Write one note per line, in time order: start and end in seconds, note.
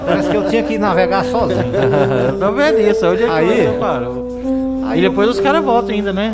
0.00 0.86 D4
0.88 1.75 B3
1.75 2.64 G3
2.64 3.53 A3
3.55 4.42 B3
4.42 5.31 C4
5.31 6.18 G3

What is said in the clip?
Parece que eu tinha que navegar sozinho. tô vendo isso, onde é que aí, você parou? Aí e depois eu... os caras voltam ainda, né?